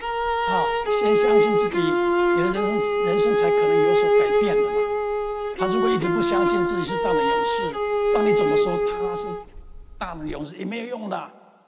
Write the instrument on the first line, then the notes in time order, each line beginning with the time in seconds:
violin
0.00 A#4
0.85 G#4
1.73 F4
2.55 G#4
5.58 F#4
6.02 F4
6.86 A#4
7.72 G#4